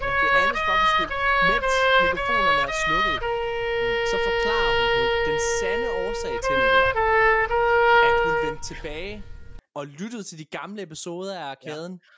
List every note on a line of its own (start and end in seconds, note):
0.00 0.53 C#5
0.53 1.07 D#5
1.10 1.61 C#5
1.61 2.15 C5
2.16 2.67 C#5
2.67 3.20 D#5
3.20 6.42 A#4
6.42 6.94 C5
6.94 7.48 A4
7.49 8.56 A#4